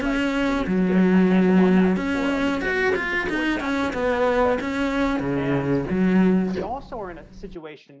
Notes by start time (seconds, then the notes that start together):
0.00 C#4
0.66 F#3
1.96 C#4
2.61 F#4
2.95 F4
3.29 D#4
3.60 C#4
3.93 B3
4.60 C#4
5.19 C#3
5.90 F#3